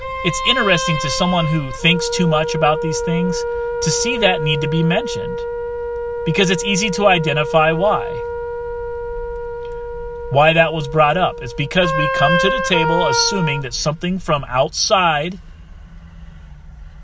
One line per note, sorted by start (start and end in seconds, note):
0.00 1.79 C5
1.79 11.79 A#4
11.81 12.72 C5
12.72 13.63 A#4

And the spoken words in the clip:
it's interesting to someone who thinks too much about these things to see that need to be mentioned because it's easy to identify why. Why that was brought up. It's because we come to the table assuming that something from outside